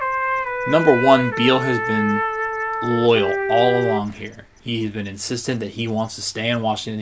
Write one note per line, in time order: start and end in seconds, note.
0.00 0.45 C5
0.45 1.31 B4
1.31 3.11 A4
3.14 4.03 G4